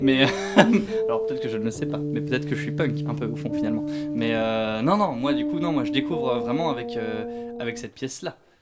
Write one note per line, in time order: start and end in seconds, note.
0.00 0.87 G3
0.87 1.74 A3
1.75 3.48 D3
3.48 4.35 D4
4.36 5.22 C#4
5.22 6.09 D4
6.09 7.83 A#3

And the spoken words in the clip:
Mais alors, peut-être que je ne le sais pas. Mais peut-être que je suis punk, un peu au fond, finalement. Mais euh, non, non, moi, du coup, non, moi, je découvre vraiment avec, euh, avec cette pièce-là.